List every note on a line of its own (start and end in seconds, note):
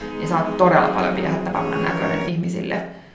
0.00 0.74 G#3
0.00 0.75 B3
0.00 1.53 D#4
0.00 1.53 G#4
0.76 1.53 F#3
0.76 1.52 C4
1.52 2.29 E3
1.52 2.29 C#4
1.52 1.92 G#4
1.52 2.29 C#5
1.92 2.29 A#4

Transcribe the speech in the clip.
niin sä oot todella paljon viehättävämmän näköinen ihmisille,